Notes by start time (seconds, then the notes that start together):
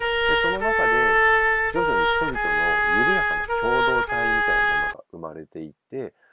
0.00 A#4
0.60 A4
1.73 A#4
2.34 G#4
3.48 A#4
4.07 G#4